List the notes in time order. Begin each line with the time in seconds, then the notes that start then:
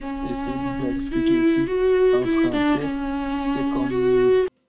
0.00 C#4
1.11 E4
1.67 F#4
2.24 E4
2.52 D4
2.80 C#4
3.90 F#4